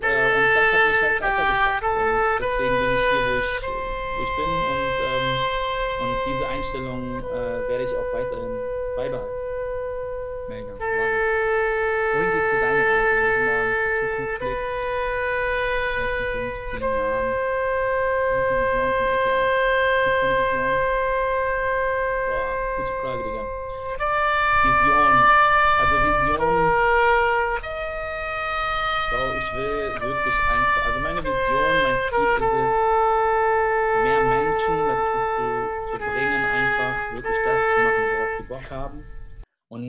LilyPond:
\new Staff \with { instrumentName = "oboe" } { \time 4/4 \tempo 4 = 50 a'4 g'8 a'8 b'4 c''4~ | c''2 b'2~ | b'4 a'2. | b'2 c''2~ |
c''1 | d''2 ais'4 dis''4~ | dis''4 d''4 c''8. ais'16 a'4~ | a'2 gis'4 a'4 | }